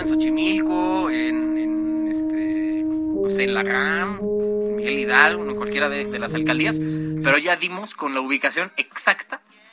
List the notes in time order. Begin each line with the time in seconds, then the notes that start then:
0.00 D#4
3.13 G3
4.18 G#3
6.28 D#3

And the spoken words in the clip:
En Xochimilco, en, en este, no sé, en La GAM, en Miguel Hidalgo, en cualquiera de, las alcaldías, pero ya dimos con la ubicación exacta